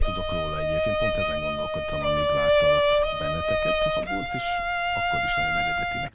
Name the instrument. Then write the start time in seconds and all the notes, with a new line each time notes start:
violin
0.01 D#5
2.03 D5
3.03 D#5
4.06 F5